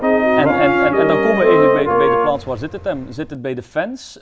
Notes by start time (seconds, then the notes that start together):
0.00 C4 D#4 G#4 D#5
0.22 F#4
0.46 C#4 F4 F5
0.91 G3 A#4 D#5
1.39 A3 C4 C5
1.84 A#3 F4 A#4 C#5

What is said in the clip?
En, en, en, en dan komen we eigenlijk bij, bij de plaats waar zit het hem? Zit het bij de fans?